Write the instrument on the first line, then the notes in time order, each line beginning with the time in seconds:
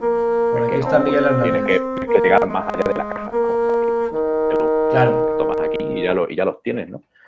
bassoon
0.00 A#3
0.83 C4
2.06 A#3
2.47 G#3
3.31 A#3
4.11 D#3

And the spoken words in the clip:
Por aquí está no, Miguel Tienes Hernández. que, tienes que llegar más allá de la caja. Es como para que te lo Claro, tomas aquí y ya, lo, y ya los tienes, ¿no?